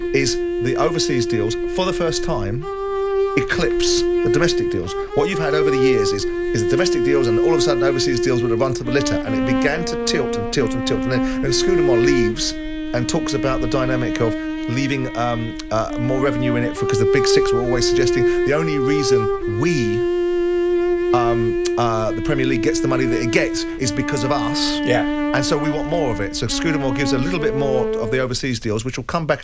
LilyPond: \new Staff \with { instrumentName = "viola" } { \time 4/4 \tempo 4 = 68 f'2. g'4 | f'4. g'16 gis'16 g'4 f'4~ | f'2 d'8 c'8 ais4 | c'4 f'4 dis'2~ |
dis'2 d'4 g'4 | f'4 g'4 f'2~ | f'4 e'2 d'4~ | d'2 cis'4 a4 | }